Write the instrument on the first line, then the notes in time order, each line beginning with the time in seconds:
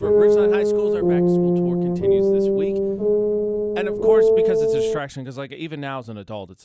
tuba
0.01 G#3
1.00 F3
2.00 G3
2.98 G#3
4.00 A3